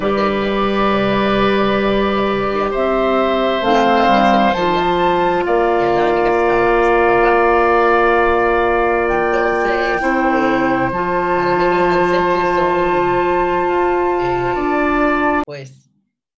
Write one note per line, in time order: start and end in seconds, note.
0.00 2.72 G3
0.00 3.63 G4
0.00 2.70 B4
0.00 2.70 D5
2.70 3.61 C4
2.70 5.43 C5
2.70 3.64 E5
3.61 4.06 A3
3.61 4.54 C4
3.61 4.53 F5
4.07 4.52 G3
4.53 5.45 F3
4.53 10.00 F4
4.53 5.44 A5
5.45 10.00 A#3
5.45 10.00 D5
5.45 9.08 F5
9.08 10.90 G5
10.00 10.91 C4
10.00 10.91 E4
10.00 14.55 C5
10.91 13.64 F3
10.91 15.44 F4
10.91 15.44 A5
13.67 14.56 F4
14.55 15.44 D4
14.55 15.44 D5